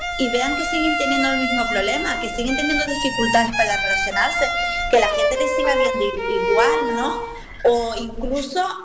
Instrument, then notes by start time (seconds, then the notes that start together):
violin
0.00 F5
2.48 G5
2.87 A#5
3.52 G#5
3.69 G5
4.11 F5
4.96 D#5
5.13 D5
5.34 C5
6.17 A#4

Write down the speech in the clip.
y vean que siguen teniendo el mismo problema, que siguen teniendo dificultades para relacionarse, que la gente les siga viendo igual, ¿no? O incluso